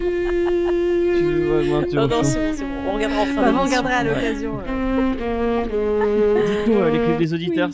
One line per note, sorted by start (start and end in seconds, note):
0.00 2.05 F4
2.09 2.56 D#4
2.56 4.63 C#4
4.66 5.17 C4
5.19 5.69 A#3
5.69 6.71 G#3
6.71 7.22 A#3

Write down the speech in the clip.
Tu veux vraiment Non, non, interruption. c'est bon, c'est bon. On regardera en fin Bah, d'émission. regarderez à Ouais. l'occasion. euh. Dites-nous, euh, les, les auditeurs, Oui.